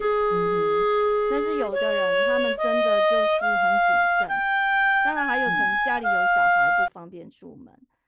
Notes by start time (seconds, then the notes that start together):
0.00 G#4
1.72 C#5
2.57 D#5
3.40 F5
4.28 G5
5.14 G#5
6.02 F5